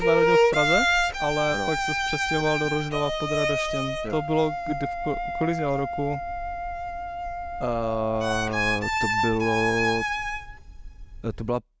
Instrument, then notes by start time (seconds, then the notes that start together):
violin
0.00 A#4
0.53 F5
1.14 G5
2.91 D#5
4.09 F5
8.20 F#5
8.52 G#5
8.81 A5
9.39 G#5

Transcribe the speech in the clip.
narodil v Praze, ale ano. pak se přestěhoval do Rožnova pod Radoštěm. Jo. To bylo kdy, v kolik roku? Uh, to bylo, to byla